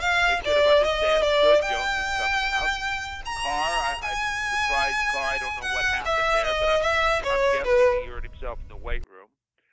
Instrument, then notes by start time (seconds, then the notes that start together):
violin
0.00 F5
0.45 D5
0.83 D#5
1.22 D5
1.61 G5
3.25 A#5
4.01 G#5
5.61 F#5
6.05 E5
6.43 D#5
6.82 E5
7.23 C#5
7.64 B4